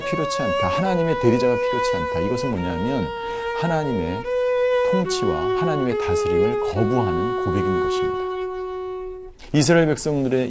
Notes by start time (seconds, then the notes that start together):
0.00 C#5
0.84 B4
2.56 A#4
4.24 B4
5.04 F#4
5.90 G#4
6.75 F#4